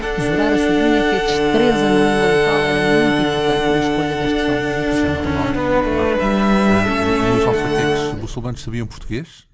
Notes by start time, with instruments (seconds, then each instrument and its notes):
0.00 cello D4, viola D4, violin A4 F#5
1.30 cello D3
4.25 cello D4
5.23 cello C#4
5.54 cello B3, violin B4
5.84 cello A3
6.18 cello G3, violin E5
6.82 cello A3, viola C#4, violin A4
7.48 cello D3, viola A3, violin F#5